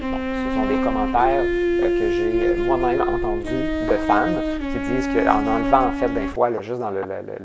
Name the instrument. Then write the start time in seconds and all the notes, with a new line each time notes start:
viola
0.00 C4
1.19 F4
3.44 D#4
4.59 C#4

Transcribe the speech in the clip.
Donc, ce sont des commentaires euh, que j'ai euh, moi-même entendus de femmes qui disent qu'en enlevant, en fait, d'un fois, juste dans le,